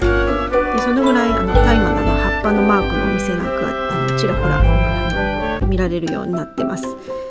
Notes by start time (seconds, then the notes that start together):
0.00 A#3 C#4 C#5 F#5
0.26 E5
0.48 B3 F#4 B4 D5
0.96 C#4 E4 A4 E5
1.45 D4 F#5
1.96 A5
2.42 B3 G4 G5
2.90 G3 G4 B4
3.40 C4 C5 E5
3.90 C3
4.39 D3 F4 F5
4.61 E3 E4 G5
4.88 F3
5.11 G3 D4 B4
5.38 A3 C#5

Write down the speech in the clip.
でそのぐらいあの大麻のあの葉っぱのマークのお店なんかがあのちらほらあの見られるようになってます。